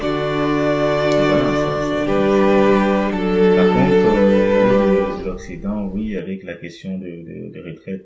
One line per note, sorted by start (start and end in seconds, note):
0.00 2.08 D3
0.00 5.18 D4
0.00 2.05 F#4
0.00 2.07 D5
2.05 3.11 G3
2.05 3.09 G4
2.05 3.11 B4
3.11 4.15 F#3
3.11 4.66 A4
3.11 4.14 A4
4.14 5.18 G3
4.14 5.17 B4
4.68 5.19 G4